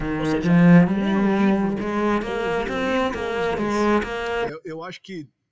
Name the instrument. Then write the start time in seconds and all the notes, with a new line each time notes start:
cello
0.00 D#3
0.43 F3
0.87 G3
1.80 G#3
2.21 A#3
2.68 C4
3.13 A#3
3.57 G#3
4.03 A#3